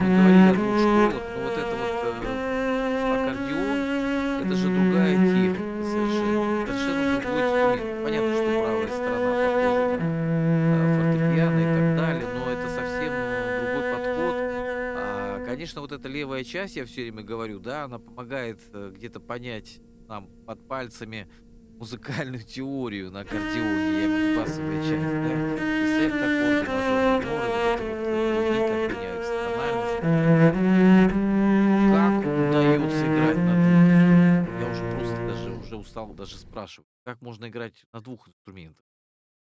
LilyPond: \new Staff \with { instrumentName = "cello" } { \time 4/4 \tempo 4 = 54 fis8 gis8 ais4 c'4 cis'4 | fis4 gis4 cis'8 b8 a4 | b4 e2 b4~ | b2 ais2~ |
ais1~ | ais4 dis'4 dis4 dis'8 d'8 | c'8 ais8 a4 ais4 e8 fis8 | g4 d8 dis8 f4 ais,4 | }